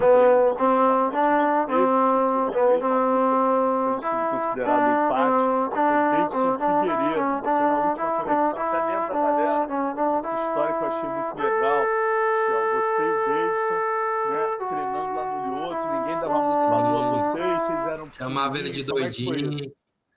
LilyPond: \new Staff \with { instrumentName = "trombone" } { \time 4/4 \tempo 4 = 107 b4 c'4 d'4 c'4~ | c'8 b8 c'2~ c'16 e'8.~ | e'16 d'4 c'4 d'4 c'8 d'16~ | d'16 e'8 cis'8 d'4 e'8 d'8 e'8.~ |
e'16 d'4 cis'8 d'8 e'4.~ e'16~ | e'16 a'2.~ a'8.~ | a'2 fis'2 | e'4 d'2 e'4 | }